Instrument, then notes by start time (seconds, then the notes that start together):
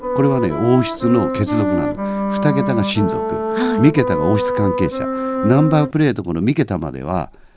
bassoon
0.00 B3
0.48 E4
0.99 C4
1.45 D4
1.95 G3
2.94 A3
3.93 B3
4.90 C4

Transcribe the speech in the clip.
これはね王室の血族なんだ。2桁が親族、はい。3桁が王室関係者。ナンバープレートこの3桁までは